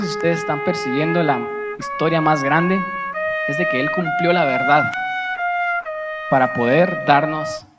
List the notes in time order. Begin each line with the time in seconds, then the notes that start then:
0.00 G#4
1.80 C#5
3.13 D#5
4.04 F5
4.92 F#5
5.37 F5
5.84 D#5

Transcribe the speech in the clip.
si ustedes están persiguiendo la historia más grande, es de que Él cumplió la verdad para poder darnos